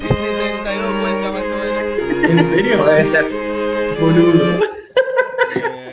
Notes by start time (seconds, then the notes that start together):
0.00 G#3 G#4 C5 D#5
0.65 G3 D#4 A#4 C#5
1.31 G#3 G#4 C5
1.96 C#3 F4 A#4
2.63 D#3 D#4 G4
3.30 G#3 G#4 C5
3.95 G3 F4 D5
4.27 F3